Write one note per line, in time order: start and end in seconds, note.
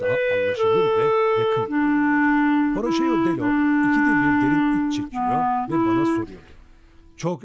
0.00 0.56 B4
0.56 1.68 A4
1.68 2.81 D4
2.81 3.37 E4
3.37 5.07 D4
5.11 5.67 B3
5.67 6.24 E4